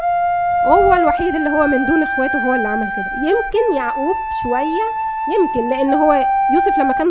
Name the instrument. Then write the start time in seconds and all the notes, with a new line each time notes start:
flute
0.00 F5
1.17 G5
3.53 A5
5.86 G5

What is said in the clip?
هو الوحيد اللي هو من دون إخواته هو اللي عمل كده. يمكن يعقوب شوية يمكن لأن هو يوسف لما كان